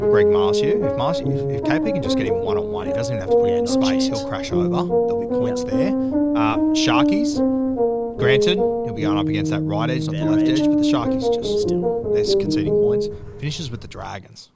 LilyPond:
\new Staff \with { instrumentName = "tuba" } { \time 4/4 \tempo 4 = 147 gis2 cis'4 cis4 | dis'8 cis'8 c'8 ais8 gis4 cis'4 | ais4 c'4 cis'4 f4 | ais4 b4 c'4 d'4 |
dis'4 d'4 c'4 ais4 | gis4 ais4 dis2~ | dis4 dis'4 d'4 c'8 ais8 | gis8 f8 ais8 gis8 g8 dis8 gis4 | }